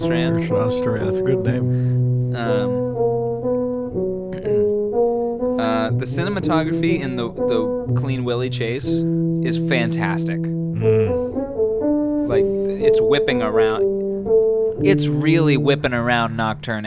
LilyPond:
\new Staff \with { instrumentName = "tuba" } { \time 4/4 \tempo 4 = 122 e4 b4 fis4 b,4~ | b,4 b4 ais4 b4 | fis4 gis4 ais4 b4 | b,8 cis8 dis8 e8 fis4 b4 |
b,2 e2~ | e2 a8 b8 cis'8 a8 | d'4 g4 a4 b8 a8 | g4 a4 d2 | }